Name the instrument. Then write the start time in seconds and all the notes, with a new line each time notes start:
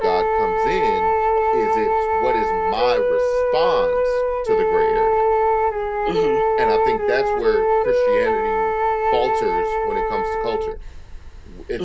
flute
0.00 A4
2.77 B4
4.46 A4
5.70 G#4
6.13 A4
6.98 G#4
7.43 A4
7.83 B4
8.25 A4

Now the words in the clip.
god comes in is it's what is my response to the gray area mm-hmm. and i think that's where christianity falters when it comes to culture it's